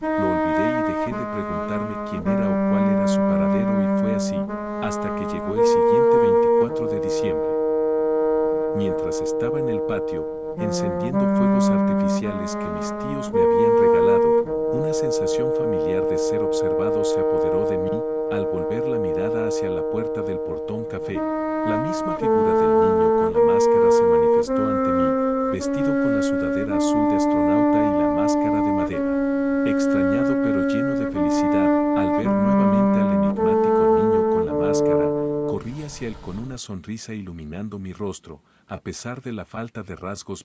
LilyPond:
\new Staff \with { instrumentName = "bassoon" } { \time 4/4 \tempo 4 = 54 dis'4 gis4 g2 | gis4 ais4 dis2~ | dis4. f8 g4 gis4 | ais4 dis2.~ |
dis2. dis'4 | a4 ais4 c'4 cis'4 | d'2 cis'2 | d'4 g4 a4 d4 | }